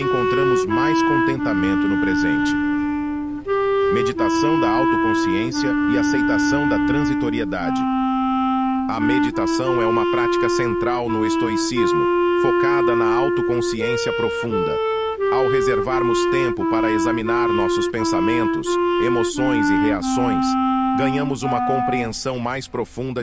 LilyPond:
\new Staff \with { instrumentName = "clarinet" } { \time 4/4 \tempo 4 = 87 fis'4 e'4 d'2~ | d'4 g'4 e'2 | d'2. c'4~ | c'4 d'8 e'8 f'2 |
e'4 f'2. | ais'4 a'4 g'4 f'4 | e'4 f'4 e'4 f'4 | d'4 c'2 b4 | }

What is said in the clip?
encontramos mais contentamento no presente. meditação da autoconsciência e aceitação da transitoriedade. A meditação é uma prática central no estoicismo, focada na autoconsciência profunda. Ao reservarmos tempo para examinar nossos pensamentos, emoções e reações, ganhamos uma compreensão mais profunda